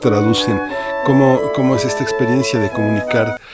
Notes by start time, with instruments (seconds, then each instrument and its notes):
0.00 tuba D4, trombone F#4, horn B4, trumpet F#5
0.38 trumpet G#5
0.67 tuba C#4, trombone E4, horn C#5, trumpet A5
1.01 tuba B3
1.34 tuba A3, horn D5, trumpet B5
1.70 tuba G#3
1.87 trumpet A5
2.03 tuba A3, horn C#5
2.39 trumpet B5
2.54 trumpet A5
2.71 tuba B3, horn D#5, trumpet G#5
3.06 trombone D#4, trumpet F#5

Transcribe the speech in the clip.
traducen. ¿Cómo, ¿Cómo es esta experiencia de comunicar